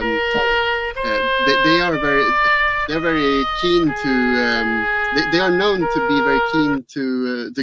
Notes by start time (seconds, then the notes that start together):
0.00 A#4
0.95 C5
1.92 D5
2.89 D#5
3.86 G#4
5.80 A#4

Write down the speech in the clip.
Um, they, they are very they're very keen to um, they, they are known to be very keen to to